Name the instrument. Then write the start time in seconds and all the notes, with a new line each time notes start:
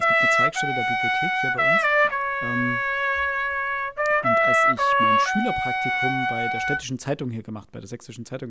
trumpet
0.00 E5
0.55 F#5
1.57 E5
1.82 D5
2.10 C#5
3.96 D5
4.23 E5
4.77 C#5
5.25 F#5